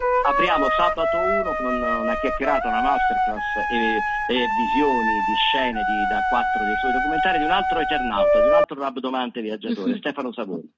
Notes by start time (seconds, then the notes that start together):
0.00 B4
0.23 C#5
0.46 D#5
0.97 E5
1.43 D#5
2.43 E5
2.60 F#5
3.35 G#5
4.34 A5
5.73 F#5
8.16 D5